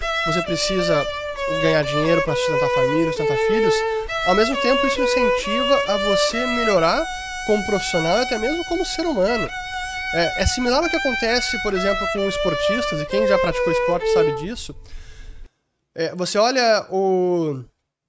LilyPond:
\new Staff \with { instrumentName = "violin" } { \time 4/4 \tempo 4 = 133 e''4 d''2 cis''4 | d''8 cis''8 b'2 a'4~ | a'4 e''4 cis''4 b'4 | cis''4 d''4 e''4 fis''4~ |
fis''1~ | fis''8 e''8 fis''2. | g''4 fis''4 e''4 d''4~ | d''4 c''4 b'4 a'4 | }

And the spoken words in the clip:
que você precisa ganhar dinheiro para sustentar a família, sustentar filhos, ao mesmo tempo isso incentiva a você melhorar como profissional e até mesmo como ser humano. É, é similar ao que acontece, por exemplo, com esportistas, e quem já praticou esporte sabe disso. É, você olha o